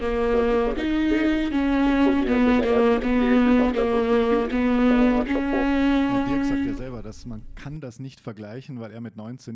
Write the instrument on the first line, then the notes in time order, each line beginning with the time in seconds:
viola
0.00 A#3
0.77 D#4
1.51 C#4
2.27 B3
2.63 A#3
3.02 B3
3.74 A#3
4.50 B3
5.27 C#4